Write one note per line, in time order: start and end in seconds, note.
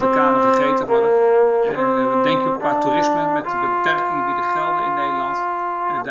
0.00 0.87 C4
0.87 1.74 A#3
1.74 2.59 C4
2.59 3.44 D4
3.44 6.05 F4